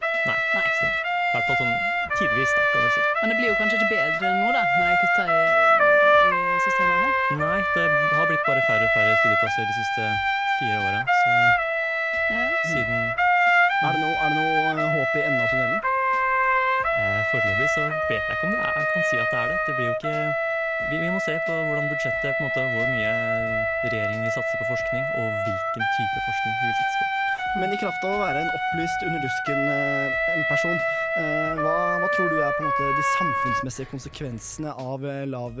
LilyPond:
\new Staff \with { instrumentName = "trumpet" } { \time 4/4 \tempo 4 = 57 e''4 f''4 d''4 e''4 | f''4 e''8 d''8 c''4 d''4 | e''4 g''4. f''8 e''4~ | e''8 f''8 g''4 e''4 c''4 |
e''4 dis''2 e''4~ | e''1~ | e''8 g''4. fis''2 | e''2 d''4 cis''4 | }